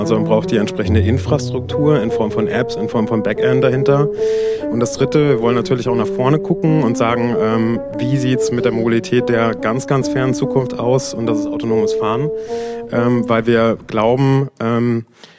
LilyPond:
\new Staff \with { instrumentName = "tuba" } { \time 4/4 \tempo 4 = 144 e4 fis4 fis,4 b,4 | b4 ais8 gis8 ais4 b4 | a4 gis4 a4 d'8 cis'8 | b8 a8 g8 fis8 g2 |
c'4 b8 a8 b8 cis'8 d'4 | a8 g8 fis4 b4 cis'4 | d'4 b4 cis'4 d'4 | a2 ais4 b4 | }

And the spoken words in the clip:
Also man braucht die entsprechende Infrastruktur in Form von Apps, in Form von Backend dahinter. Und das Dritte, wir wollen natürlich auch nach vorne gucken und sagen, ähm, wie sieht's mit der Mobilität der ganz, ganz fernen Zukunft aus? Und das ist autonomes Fahren, ähm, weil wir glauben, ähm,